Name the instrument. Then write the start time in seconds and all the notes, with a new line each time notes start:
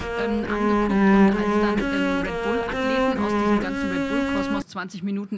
cello
0.00 A#3
0.48 G#3
0.90 G3
1.32 G#3
1.80 C#4
2.25 A#3
2.72 C4
3.16 G#3
3.61 C#4